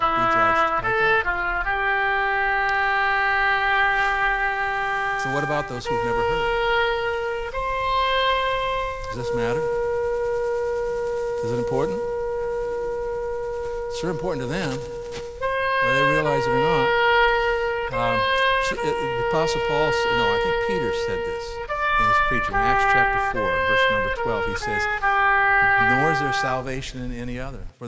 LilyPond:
\new Staff \with { instrumentName = "oboe" } { \time 4/4 \tempo 4 = 72 e'4 a'8 f'8 g'2~ | g'2. ais'4~ | ais'4 c''2 ais'4~ | ais'1~ |
ais'2~ ais'8 c''4 ais'8~ | ais'4. c''4 ais'4.~ | ais'2 d''4 g'4 | c''4 ais'8 gis'8 g'2 | }